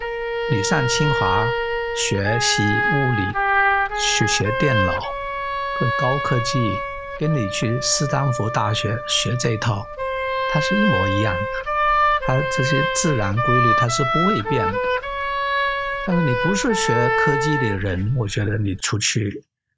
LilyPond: \new Staff \with { instrumentName = "oboe" } { \time 4/4 \tempo 4 = 108 ais'1 | gis'2 g'4 gis'4 | c''4 cis''2.~ | cis''4 d''2.~ |
d''2 c''2~ | c''4 d''4 c''2 | d''4 e''4 a'8 b'8 cis''4~ | cis''4 b'4 a'2 | }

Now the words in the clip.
你上清华学习物理，去学电脑，跟高科技，跟你去斯坦福大学学这一套，它是一模一样的。它这些自然规律它是不会变的。但是你不是学科技的人，我觉得你出去